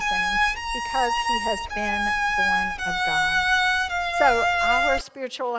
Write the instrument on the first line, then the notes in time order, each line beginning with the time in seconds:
violin
0.00 G#5
0.55 A#5
1.69 G#5
2.78 F#5
3.89 F5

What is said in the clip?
sinning because he has been born of God. So, our spiritual